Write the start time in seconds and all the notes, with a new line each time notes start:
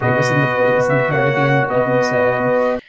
0.00 B2 F#4 B4 D#5
0.57 B3
0.88 E5
1.11 A#3 C#5 F#5
1.68 B3 B4 D#5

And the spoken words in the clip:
It was in the, it was in the Caribbean and, um,